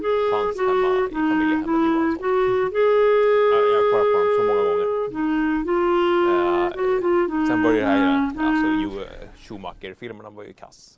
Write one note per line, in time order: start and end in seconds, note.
0.00 0.54 G#4
0.55 1.08 F#4
1.11 1.63 D#4
1.63 2.17 E4
2.19 2.71 F#4
2.71 5.11 G#4
5.11 5.64 D#4
5.64 6.71 F4
6.74 7.01 F#4
7.01 7.27 F4
7.27 7.78 D#4
7.78 8.32 C#4
8.34 8.87 D#4